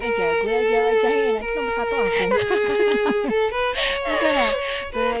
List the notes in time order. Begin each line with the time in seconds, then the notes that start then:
0.00 A#4
0.46 A4
1.40 A#4
2.33 G#4
3.29 A4
3.51 B4
3.74 C#5
4.92 B4